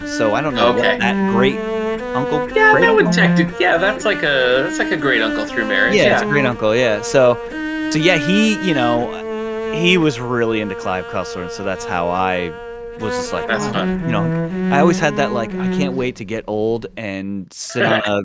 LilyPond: \new Staff \with { instrumentName = "cello" } { \time 4/4 \tempo 4 = 120 d'4 b4 g4 a4 | b4 c'4 f4 ais8 c'8 | d'8 ais8 dis'4 d'4 c'4 | gis4 ais2 dis'4 |
d'4 dis'4 a2 | ais1~ | ais2 b8 ais8 gis8 fis8 | e4 fis4 gis4 fis4 | }